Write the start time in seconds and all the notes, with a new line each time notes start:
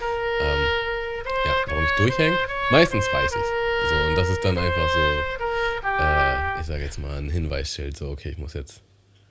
0.00 A#4
1.25 C5
1.67 C#5
2.08 C5
2.47 C#5
2.90 C5
3.31 A#4
4.56 C5
5.39 A#4
5.83 G4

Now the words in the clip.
ähm, ja, warum ich durchhänge. Meistens weiß ich So, und das ist dann einfach so, äh, ich sage jetzt mal, ein Hinweisschild, so, okay, ich muss jetzt,